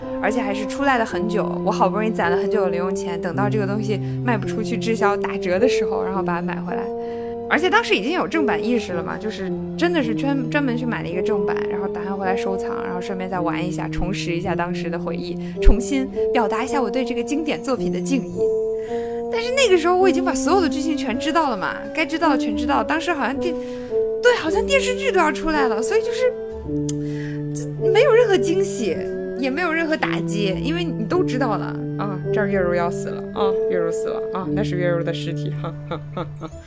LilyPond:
\new Staff \with { instrumentName = "tuba" } { \time 4/4 \tempo 4 = 54 c'4 f4 g4 c4 | f8 g8 a8 f8 ais4. gis8 | fis8 f8 dis4 gis4 ais4 | dis4 f4 g8 a8 ais4 |
f8 a8 ais4 c'4 cis'4 | d'8 cis'8 b8 a8 g4 a4 | d4 a8 g8 fis4 e4 | d4 g4 a4 d4 | }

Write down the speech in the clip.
而且还是出来了很久，我好不容易攒了很久的零用钱，等到这个东西卖不出去滞销打折的时候，然后把它买回来。而且当时已经有正版意识了嘛，就是真的是专专门去买了一个正版，然后打算回来收藏，然后顺便再玩一下，重拾一下当时的回忆，重新表达一下我对这个经典作品的敬意。但是那个时候我已经把所有的剧情全知道了嘛，该知道的全知道。当时好像电，对，好像电视剧都要出来了，所以就是，就没有任何惊喜。也没有任何打击，因为你都知道了。啊，这儿月如要死了。啊，月如死了啊，那是月如的尸体，哈哈哈哈